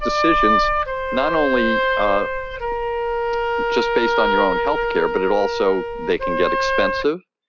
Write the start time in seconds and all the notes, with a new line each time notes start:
0.00 D5
0.86 C5
2.59 A#4
6.20 C5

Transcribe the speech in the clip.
decisions not only uh, just based on your own health care, but it also they can get expensive.